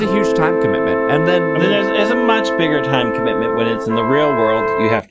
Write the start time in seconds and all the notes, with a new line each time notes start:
0.00 A3 C4 E4 A4
3.87 E4 A4 C5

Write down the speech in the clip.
a huge time commitment. And then I the- mean, there's, there's a much bigger time commitment when it's in the real world. You have